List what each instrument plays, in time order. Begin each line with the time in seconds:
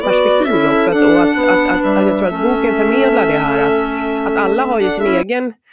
0.00 bassoon B3, clarinet F#4, horn B4, violin D5
0.44 bassoon C#4, clarinet E4, horn A4, violin E5
0.91 clarinet D4, bassoon D4, violin F#5
1.34 bassoon B3, horn B4
1.83 bassoon G3, violin E5
2.29 bassoon A3, clarinet C#4, horn A4
4.79 bassoon D4, clarinet D4, violin F#5
4.99 bassoon C#4, clarinet E4, violin E5